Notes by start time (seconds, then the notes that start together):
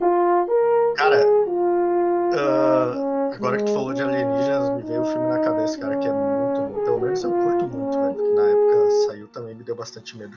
0.00 F4
0.48 A#4
1.00 G#4
1.46 F4
2.39 D#4
2.88 C#4
3.39 G#3
3.85 C#4
4.80 D#4
5.75 C#4
6.73 G#4
6.97 F#4
7.21 F4
7.71 C#4
8.14 G#4